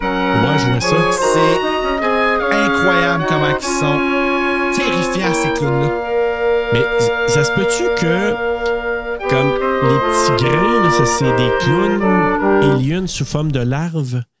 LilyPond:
<<
  \new Staff \with { instrumentName = "oboe" } { \time 4/4 \tempo 4 = 150 fis''2 gis''4 ais''4~ | ais''4 gis''4 f''2 | fis''4 gis''2.~ | gis''4 g''4 f''2~ |
f''1~ | f''2. g''4 | dis''2 d''2 | c''2 d''4 ais'4 | }
  \new Staff \with { instrumentName = "flute" } { \time 4/4 ais'2 cis''4 c''4 | dis''2 cis''2~ | cis''8 c''8 cis''2.~ | cis''2 d''2~ |
d''1~ | d''1 | c''2 ais'2~ | ais'2 a'4 g'4 | }
  \new Staff \with { instrumentName = "clarinet" } { \time 4/4 cis'2 gis'4 fis'4~ | fis'4 gis'2. | fis'4 f'2.~ | f'4 e'4 f'4 ais'4~ |
ais'1~ | ais'2. g'4~ | g'4 f'2. | g'4 f'4 d'2 | }
  \new Staff \with { instrumentName = "bassoon" } { \time 4/4 fis2 f4 dis4 | dis'8 cis'8 c'4 cis'2 | dis'4 cis'2. | c'4 ais2.~ |
ais1~ | ais2. b4 | c'8 ais8 a4 ais4 ais,4 | dis4 f4 fis4 g4 | }
>>